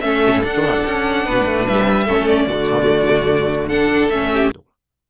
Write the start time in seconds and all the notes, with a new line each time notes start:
0.00 A3 C#4 A4 E5
0.42 D4 F#5
0.86 C#4
1.25 B3 B4
1.46 A3
1.67 G3 E5
2.04 A3 C#4 A4
2.27 D5
2.46 D3 A3 F#4
3.68 D4 A4 F#5
4.09 A3 C#4 E5
4.33 G4